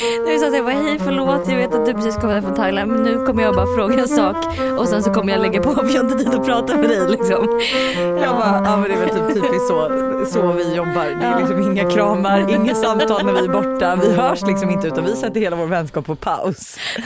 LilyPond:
\new Staff \with { instrumentName = "bassoon" } { \time 4/4 \tempo 4 = 125 ais4. gis8 fis8 f8 fis8 dis8 | gis4 cis4 c'4 b4 | c'8 d'8 e'8 c'8 f8 g8 a8 f8 | c'4 c4 d'8 c'8 ais4 |
c'8 f4 g4 a4 b8~ | b8 c'4 f4 f'4 c'8~ | c'8 f4 g4 a4 b8 | c'4 f4 g4 c4 | }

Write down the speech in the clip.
Nu sa jag bara hej förlåt jag vet att du precis kommit hem från Thailand men nu kommer jag bara fråga en sak och sen så kommer jag lägga på för jag har inte tid att prata med dig liksom. Jag bara, ja men det är väl typ typiskt så, så vi jobbar. Det är Ja. liksom inga kramar, inga samtal när vi är borta. Vi hörs liksom inte utan vi sätter hela vår vänskap på paus.